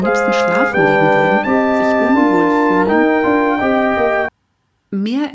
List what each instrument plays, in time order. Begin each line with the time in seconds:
0.00 tuba G#3, trombone G#4, horn C5, trumpet F5
0.70 tuba G3, trombone D4, horn B4, trumpet G5
1.43 tuba C4, trombone G4, horn D#5, trumpet A5
2.13 tuba D4, trombone F4, horn A#4
2.87 tuba D#4, trombone D#4, trumpet G5
3.22 tuba D4, trombone F4
3.57 tuba C4, trombone G4, horn D#5
3.96 tuba A#3